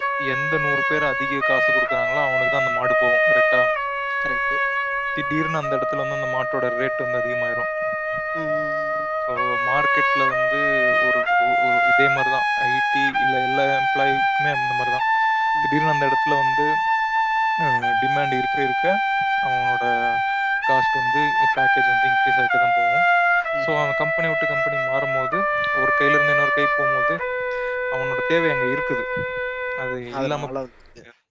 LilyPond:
\new Staff \with { instrumentName = "trumpet" } { \time 4/4 \tempo 4 = 64 cis''4. dis''8 e''4 dis''4 | cis''2 dis''2~ | dis''2 cis''4 dis''4 | f''4 gis''4 g''4. gis''8 |
a''2. g''4~ | g''2 a''4 g''4 | f''4 e''2 d''4~ | d''4 b'2. | }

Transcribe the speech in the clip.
எந்த நூறு பேர் அதிக காசு கொடுக்குறாங்களோ அவனுக்கு தான் அந்த மாடு போகும் கரெக்டா கரெக்ட் திடீர்னு அந்த இடத்துல வந்து அந்த மாட்டோட ரேட் வந்து அதிகமாயிரும். ஸோ மார்க்கெட்ல வந்து ஒரு ஒரு- ஒரு இதே மாதிரி தான். ஐடி இல்ல எல்லா எம்ப்ளாய்க்குமே அந்த மாதிரி தான். திடீர்னு அந்த இடத்துல வந்து டிமாண்ட் இருக்க இருக்க அவனோட காஸ்ட் வந்து பேக்கேஜ் வந்து இன்க்ரீஸ் ஆகிட்டு தான் போகும். ஸோ அவன் கம்பெனி விட்டு கம்பெனி மாறும்போது ஒரு கையில இருந்து இன்னொரு கை போகும்போது அவனோட தேவை அங்க இருக்குது. அது இல்லாம.